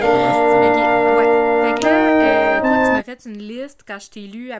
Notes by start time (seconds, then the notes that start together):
0.00 A#3 D4 A#4 F5
1.81 D#4 G5
2.23 C#4
2.61 C4 C5 A5